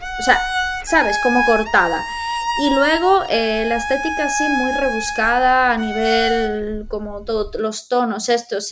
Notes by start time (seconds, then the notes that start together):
0.00 F#5
0.86 G#5
1.66 A#5
3.30 G#5
5.77 F#5